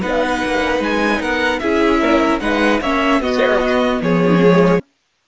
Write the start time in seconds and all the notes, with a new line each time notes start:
0.00 B3 D#4 B4 F#5
0.45 A#3
0.79 G#3 G#5
1.19 B3 A#4 F#5
1.59 C#4 E4 G#4 E5
2.00 A#4
2.40 G#3 D#4 B4 F#5
2.81 A#3 C#4 C#5 E5
3.20 B3 F#4 D#5
4.01 F3 G#4 C#5
4.39 G#3